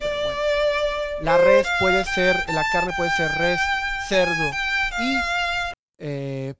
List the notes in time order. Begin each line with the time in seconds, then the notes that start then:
0.00 D5
1.26 C5
1.63 F5
2.05 G5
2.47 A5
2.88 G5
4.11 G#5
4.52 G5
4.91 F5